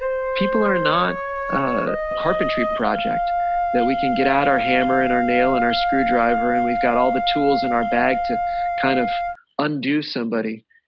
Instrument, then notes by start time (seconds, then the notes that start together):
flute
0.00 C5
0.92 C#5
1.85 D#5
2.82 F5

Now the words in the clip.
People are not uh, a carpentry project that we can get out our hammer and our nail and our screwdriver and we've got all the tools in our bag to kind of undo somebody.